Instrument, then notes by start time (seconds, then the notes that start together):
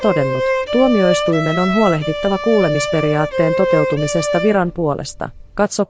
violin
0.00 C5
0.66 D5
1.32 E5
2.00 D5
3.31 C5
3.97 D5